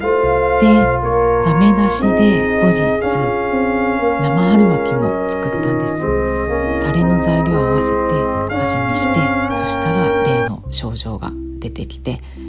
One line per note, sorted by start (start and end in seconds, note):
0.00 1.00 A3
0.00 2.01 F4
0.00 1.01 C5
0.00 1.00 F5
1.01 1.98 A#3
1.01 1.99 A#4
1.01 2.01 C#5
1.98 2.98 C4
1.98 3.00 D#4
1.98 3.99 G#4
1.98 3.01 D#5
3.00 5.98 C#4
3.00 3.50 C#4
3.00 5.01 F5
3.50 3.99 C4
3.99 4.49 A#3
3.99 6.00 A#4
4.53 5.01 G#3
5.01 5.51 F#3
5.01 8.49 D#5
5.54 6.01 D#3
5.98 6.48 G#3
5.98 6.48 C4
5.98 9.49 G#4
6.48 6.98 A#3
6.48 6.98 C#4
6.99 7.49 C4
6.99 7.50 D#4
7.49 8.49 G#3
7.49 8.51 C4
8.49 9.00 C#4
8.49 10.48 C#4
8.49 9.49 F5
9.01 9.50 C4
9.49 10.48 A#3
9.49 10.48 A#4
9.49 10.48 G5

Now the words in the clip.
でダメ出しで後日生春巻きも作ったんです。タレの材料を合わせて味見してそしたら例の症状が出てきて